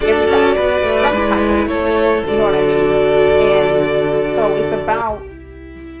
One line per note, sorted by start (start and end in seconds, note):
0.00 0.27 D4
0.00 1.13 F#4
0.00 0.55 A4
0.00 1.66 D5
0.27 0.55 C#4
0.55 0.82 B3
0.55 1.67 B4
0.82 1.10 A3
1.11 1.66 G#3
1.11 2.25 E4
1.66 2.22 A3
1.66 5.02 A4
1.66 2.23 C#5
2.25 5.02 D3
2.25 5.02 F#4
2.25 5.02 D5